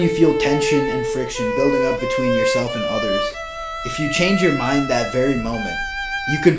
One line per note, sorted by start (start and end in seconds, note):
0.00 1.33 A4
1.34 1.98 B4
1.98 2.64 C5
2.66 3.32 D5
3.33 5.49 E5
5.52 6.49 G5